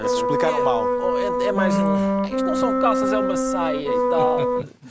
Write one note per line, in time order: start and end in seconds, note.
0.00 1.54 B3
1.54 2.28 G3
2.28 3.82 C4
3.84 4.61 B3